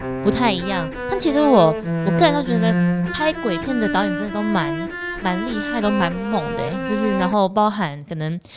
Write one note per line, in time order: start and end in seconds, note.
0.00 0.58 C3
0.61 0.91 C4
0.94 1.22 B3
1.22 1.83 A3
1.83 2.44 E3
2.45 3.06 F3
3.07 3.34 F4
3.34 3.65 E4
3.66 4.27 D4
4.28 4.89 E4
4.90 5.20 F4
5.21 5.52 E4
5.52 5.82 D4
5.82 6.11 C4
6.11 6.71 A#3
6.71 7.32 C4